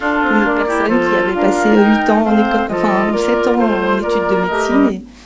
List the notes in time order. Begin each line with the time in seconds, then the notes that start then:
0.00 D4 F4 A4
0.22 C4
0.44 A#3 D5
0.67 E4 G4
0.87 F3 F4 A4 C5
1.33 D4 A#4 F5
1.75 D#4 G5
2.23 A3 C4 C5 F5
2.68 F3 F4 A4 D#5
3.12 A#3 A#4 D5
3.56 A3 C5
4.01 A#3 A#4 D5
4.47 A3 G4 D#5
4.69 G3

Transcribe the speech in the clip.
une autre personne qui avait passé 8 ans en enfin, ou 7 ans en études de médecine et